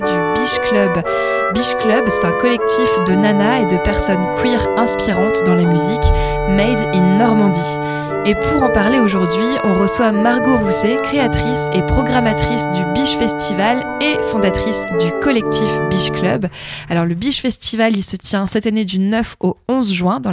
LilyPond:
<<
  \new Staff \with { instrumentName = "trumpet" } { \time 4/4 \tempo 4 = 117 d''2 e''4 d''4~ | d''4 cis''4 fis''2~ | fis''4 e''2 fis''4~ | fis''2.~ fis''8. e''16~ |
e''8. d''4 cis''2 d''16~ | d''8. e''4 fis''2~ fis''16~ | fis''1 | e''2 d''2 | }
  \new Staff \with { instrumentName = "horn" } { \time 4/4 a'4 b'4 cis''4 b'4~ | b'4 a'2. | b'2 a'2~ | a'2.~ a'8. ais'16~ |
ais'16 a'4 g'8 a'2~ a'16~ | a'1~ | a'2. b'4~ | b'4 a'8 g'8 fis'2 | }
  \new Staff \with { instrumentName = "trombone" } { \time 4/4 fis'2 g'4 fis'4 | f'4 e'4 d'2~ | d'2 cis'4 d'4~ | d'1~ |
d'16 cis'8 d'4 e'2 d'16~ | d'4~ d'16 cis'8 d'2~ d'16~ | d'1~ | d'4 cis'4 a2 | }
  \new Staff \with { instrumentName = "tuba" } { \time 4/4 d'4 b4 ais4 b8 a8 | gis4 a4 d4 d'8 cis'8 | b8 a8 g4 a4 d4~ | d2.~ d8. g16~ |
g16 a8 ais4 a2 fis16~ | fis16 d8 a4 d2~ d16~ | d4 d'4. cis'8 b8 a8 | g4 a4 d2 | }
>>